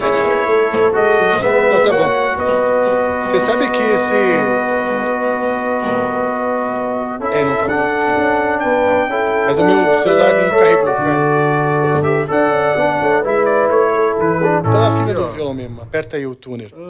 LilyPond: <<
  \new Staff \with { instrumentName = "trumpet" } { \time 4/4 \tempo 4 = 127 cis''2 dis''4 e''4 | fis''4 dis''2.~ | dis''1~ | dis''2.~ dis''16 e''8.~ |
e''16 fis''2 g''4.~ g''16~ | g''16 fis''4 e''4.~ e''16 d''4~ | d''4. e''8 fis''2 | e''8 d''8 cis''4 b'4 a'4 | }
  \new Staff \with { instrumentName = "horn" } { \time 4/4 gis'4 a'2 b'4 | cis''4 b'2.~ | b'1~ | b'2.~ b'16 a'8.~ |
a'2~ a'16 b'4 a'8.~ | a'8. d''4. cis''4 a'8.~ | a'2 d''4. cis''8 | b'4. a'4 gis'8 e'4 | }
  \new Staff \with { instrumentName = "trombone" } { \time 4/4 e'2 fis'4 b4 | fis'1~ | fis'1~ | fis'2.~ fis'16 e'8.~ |
e'16 d'2. e'8.~ | e'16 d'4 b'4 a'8. fis'4~ | fis'4. g'8 a'4 d'4 | e'2~ e'8 d'8 cis'4 | }
  \new Staff \with { instrumentName = "tuba" } { \time 4/4 cis'8 b8 a4 gis8 fis8 gis4 | ais4 b2.~ | b1~ | b2.~ b16 cis'8.~ |
cis'16 d'4 cis'4 b4 cis'8.~ | cis'16 d'8 a8 g4 a4 d8.~ | d2 d'8 cis'8 b8 a8 | gis4 a4 e4 a,4 | }
>>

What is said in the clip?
Vai. Não, tá bom. Você sabe que esse. É, não tá muito afinado ainda. Não. Mas o meu celular não carregou, cara. Então afina aqui, do ó. violão mesmo. Aperta aí o tuner.